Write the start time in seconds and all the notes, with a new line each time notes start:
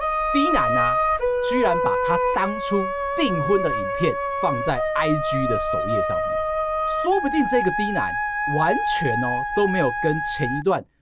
0.00 D#5
1.19 B4
2.37 C#5
4.73 D#5
7.10 G#5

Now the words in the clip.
：D 男啊，居然把他当初订婚的影片放在 IG 的首页上面。说不定这个 D 男完全哦都没有跟前一段